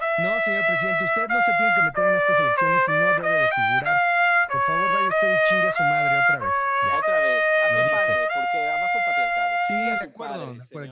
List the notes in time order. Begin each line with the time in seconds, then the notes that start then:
0.00 E5
1.29 F5
1.94 D5
2.56 C5
2.87 D5
3.22 D#5
3.51 G5
3.85 F5
4.49 C#5
5.09 D#5
5.74 F5
6.40 C#5
7.02 D#5
8.29 F5